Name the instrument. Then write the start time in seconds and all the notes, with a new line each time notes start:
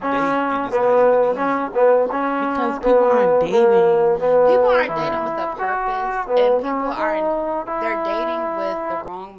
trombone
0.02 C#4
0.71 B3
1.35 C#4
1.74 B3
2.11 C#4
2.82 B3
3.49 A#3
4.19 B3
4.87 E4
5.58 F#4
6.27 B3
6.61 C#4
6.96 D#4
7.66 E4